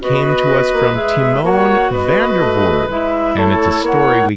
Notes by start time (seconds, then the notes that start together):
0.00 B3 F#4 B4 D#5
0.72 A#3
0.92 G#3 G#4 E5
1.42 A#3 F#4 C#5 F#5
1.90 B3 B4 D#5
2.39 A3
2.89 G#3 E4 E5
3.36 A3 A4 C#5
3.81 A#3 C#5 F#5